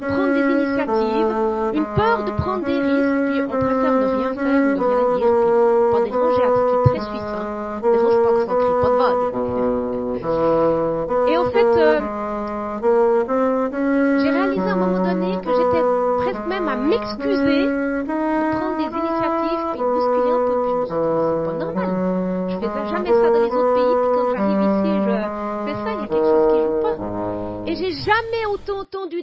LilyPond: \new Staff \with { instrumentName = "bassoon" } { \time 4/4 \tempo 4 = 69 cis'4 a4 gis4 cis'4 | c'4 cis'8 b8 ais4 b4 | gis4 ais8. b4 b,4 e16~ | e8. b8 ais8 gis4 ais8 c'8 cis'16~ |
cis'8. fis4 b4 gis4 cis'16~ | cis'8. dis'4 e'4 b4~ b16 | e4 fis4 gis8 ais8 b4 | g4 gis4 dis4 gis,4 | }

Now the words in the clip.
prendre des initiatives, une peur de prendre des risques, puis on préfère ne rien faire ou ne rien dire, puis pas déranger, attitude très suisse, hein, dérange pas que ça crie, pas de vague. Et en fait, j'ai réalisé à un moment donné que j'étais presque même à m'excuser de prendre des initiatives puis de bousculer un peu. Puis je me suis dit, mais c'est pas normal. Je faisais jamais ça dans les autres pays, puis quand j'arrive ici, je fais ça, il y a quelque chose qui joue pas. Et j'ai jamais autant entendu